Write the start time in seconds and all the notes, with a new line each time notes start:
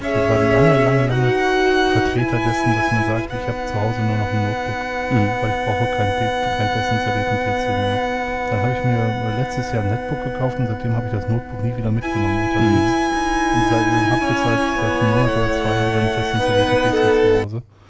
0.00 C#4 G#4 C#5 E5
1.09 D#4 F#4 B4 F#5
2.17 E4 G#5
3.26 B3 D#4 F#5
12.01 E4 G#5
13.14 D#4
14.20 C#4 C#5
14.75 B3
15.26 A3 F#5
16.36 B3 D#4 B4
16.91 A4